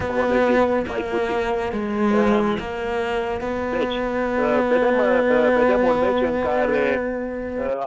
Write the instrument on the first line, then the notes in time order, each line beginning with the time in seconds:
cello
0.00 B3
0.87 A#3
1.72 G#3
2.58 A#3
3.41 B3